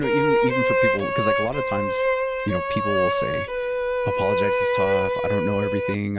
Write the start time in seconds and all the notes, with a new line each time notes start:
0.02 A#4
0.49 C5
0.99 C#5
1.52 C5
2.48 C#5
3.47 B4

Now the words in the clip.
know, even even for people, because like a lot of times, you know, people will say, apologetics is tough. I don't know everything.